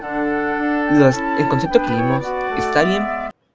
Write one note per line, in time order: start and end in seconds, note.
0.00 0.55 D3
0.00 1.12 D4
0.00 1.67 A4
0.00 0.83 F#5
0.57 1.11 D4
0.86 1.11 G5
1.11 1.66 C#4
1.11 1.67 E4
1.11 1.65 A5
1.65 2.49 B3
1.65 1.94 D4
1.65 1.96 B4
1.65 2.20 G5
1.94 2.21 E4
1.94 2.20 C#5
2.20 2.76 F#4
2.20 3.30 D5
2.20 2.75 F#5
2.49 2.76 A3
2.75 3.31 G#3
2.75 3.31 B3
2.75 3.30 E5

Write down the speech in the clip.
El concepto que vimos está bien,